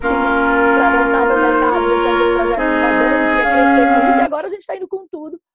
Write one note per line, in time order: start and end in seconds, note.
0.00 2.55 A#3
0.00 1.31 C#4
0.00 1.72 F4
0.00 1.28 A#4
1.28 1.70 D#4
1.28 1.71 C5
1.70 2.56 F4
1.70 2.57 A#4
1.70 2.56 C#5
2.55 3.41 C4
2.55 3.41 D#4
2.55 4.26 G#4
2.55 3.42 D#5
3.42 4.26 C#4
3.42 3.86 C#4
3.42 4.26 F5
3.86 4.26 C4